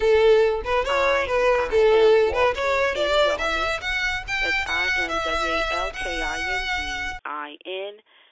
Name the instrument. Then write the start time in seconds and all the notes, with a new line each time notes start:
violin
0.00 A4
0.64 B4
0.84 C#5
1.27 B4
1.71 A4
2.33 B4
2.55 C#5
2.95 D5
3.38 E5
3.81 F#5
4.27 G5
4.66 F#5
5.08 E5
5.93 F#5